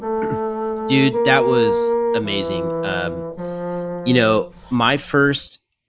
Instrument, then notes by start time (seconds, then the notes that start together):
bassoon
0.00 A3
1.11 A#3
2.22 E3
3.36 F3